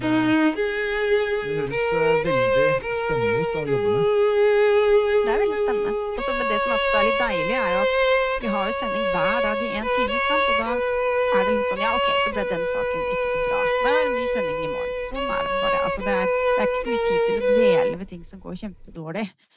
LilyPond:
\new Staff \with { instrumentName = "violin" } { \time 4/4 \tempo 4 = 107 dis'4 gis'2 ais'4 | c''4 ais'4. gis'4.~ | gis'2. cis''4~ | cis''4 c''2 cis''4~ |
cis''4. b'8 cis''4 b'4~ | b'4 cis''4 b'2~ | b'2. cis''4~ | cis''8 b'4. ais'4 b'4 | }